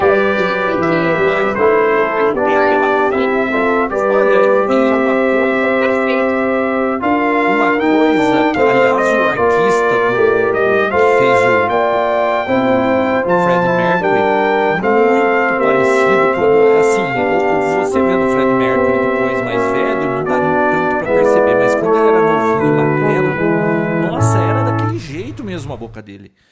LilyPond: <<
  \new Staff \with { instrumentName = "trumpet" } { \time 4/4 \tempo 4 = 77 d''4 e''4 c''4 d''4 | e''4 d''4 e''2~ | e''4 f''4 g''4 f''8 dis''8 | d''4. dis''8 f''4 g''4~ |
g''4 a''4 g''4 f''4 | e''4 f''2 e''4~ | e''2 d''4 e''16 d''8. | cis''4 b'2 a'4 | }
  \new Staff \with { instrumentName = "horn" } { \time 4/4 b'2~ b'8 a'8 g'4~ | g'8 a'8 b'4 c''2~ | c''4 ais'2 c''4 | ais'2 c''4 d''4 |
c''2 ais'4 a'4 | g'4 a'4 g'2~ | g'4 fis'2 e'4~ | e'4 fis'4 e'2 | }
  \new Staff \with { instrumentName = "trombone" } { \time 4/4 g'2 e'4 d'4 | e'8 f'8 g'2.~ | g'4 f'4 dis'8 d'8 c'4 | f'4 g'4 f'2 |
e'4 f'8 e'8 d'4 c'4~ | c'2 d'4 c'4~ | c'4 cis'4 d'4 b4 | a4. gis16 fis16 gis4 cis'4 | }
  \new Staff \with { instrumentName = "tuba" } { \time 4/4 g8 fis8 e8 g8 a4 b4 | c'4 g4 c'2~ | c'4 d'4 dis'4 a4 | ais4 a8 g8 a4 ais4 |
c'4 f4 g4 a4 | ais4 a4 b4 c'4 | b4 ais4 b4 gis4 | a4 d4 e4 a,4 | }
>>